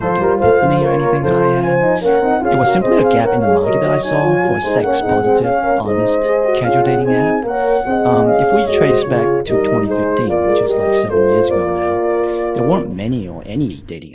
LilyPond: <<
  \new Staff \with { instrumentName = "flute" } { \time 4/4 \tempo 4 = 149 c''4 f''4 cis''4 c''4 | gis''4 fis''4 f''4 dis''8 f''8 | fis''8 f''8 dis''4 gis''2 | fis''4. f''4 dis''4.~ |
dis''8 f''8 fis''8 gis''4 fis''4.~ | fis''8 f''4 dis''4 cis''4 dis''8~ | dis''8 c''4 d''4 dis''4 c''8~ | c''8 d''2.~ d''8 | }
  \new Staff \with { instrumentName = "horn" } { \time 4/4 a'8 ais'8 c''4. ais'8 a'4 | c''4 ais'4 gis'8 ais'8 c''4 | cis''2.~ cis''8 c''8 | cis''8 gis'4. ais'8 c''4.~ |
c''8 gis'2 cis''4 dis''8~ | dis''4 cis''4 c''8 gis'4 ais'8~ | ais'8 gis'4 ais'2 c''8~ | c''4 ais'2. | }
  \new Staff \with { instrumentName = "horn" } { \time 4/4 f'1~ | f'8 dis'8 cis'8 dis'8 f'8 fis'8 gis'4 | ais'8 gis'8 ais'8 fis'8 dis'8 f'4 dis'8 | cis'8 dis'8 c'8 cis'4 dis'4 gis'8 |
fis'8 f'4 dis'4 ais'4 gis'8~ | gis'4. fis'4 f'4 dis'8~ | dis'4. f'4 g'4 f'8~ | f'1 | }
  \new Staff \with { instrumentName = "tuba" } { \time 4/4 f8 g8 a8 f8 ais4 f4~ | f4 ais8 c'8 cis'4 c'4 | ais8 gis8 fis4. f8 fis8 gis8 | ais8 c'8 gis8 cis'4 gis4.~ |
gis8 cis'4 c'4 ais4 c'8~ | c'8 cis'4 gis4 cis4 g8~ | g8 gis4 ais8 gis8 g4 a8~ | a8 ais2.~ ais8 | }
>>